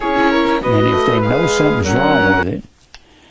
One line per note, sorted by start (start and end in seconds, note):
0.00 0.61 C#4
0.00 0.61 E4
0.00 0.30 G#4
0.00 0.61 C#5
0.30 0.61 A#4
0.61 0.91 B3
0.61 1.23 F#4
0.61 1.83 B4
0.61 1.21 D#5
0.91 1.21 A3
1.21 1.83 G#3
1.21 1.85 G#4
1.21 1.83 F5
1.83 2.43 F#3
1.83 2.43 C#4
1.83 2.43 A#4
1.83 2.43 F#5